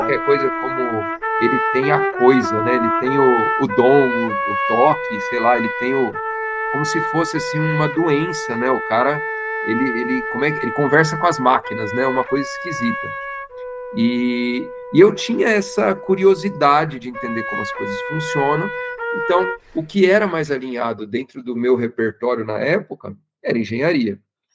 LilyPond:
\new Staff \with { instrumentName = "trumpet" } { \time 4/4 \tempo 4 = 98 e'2 a'4 g'8 fis'8 | e'4 a'4 b'4 cis''4 | b'2 a'2 | b'4 a'2.~ |
a'2. b'4 | cis''2 b'2~ | b'1 | cis''4 b'2 ais'4 | }